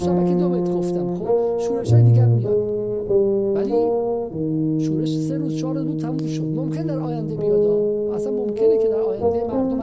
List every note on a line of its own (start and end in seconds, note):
0.00 1.20 F3
1.24 1.85 A#3
1.87 2.43 A#2
2.43 3.04 G#3
3.08 3.69 G3
3.69 4.30 A#3
4.30 7.36 D#3
7.37 8.56 G#3
8.56 9.17 A3
9.20 9.51 A#3
9.51 9.81 C4